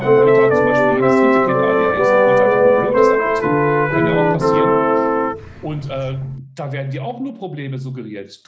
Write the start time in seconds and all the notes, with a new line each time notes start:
0.00 A3 C4 A4 F#5
0.26 E5
0.50 B3 D4 D5
0.76 G4
0.97 C4 E5
1.44 F#3 D5
1.51 A4
1.95 G3 B3 G4
2.43 G#3 B4
2.93 A3 C4 C5
3.17 E4 A4
3.40 D3 F4 B4
3.90 E3 E4 G#4
4.14 D4
4.38 A3 C4 E4 A4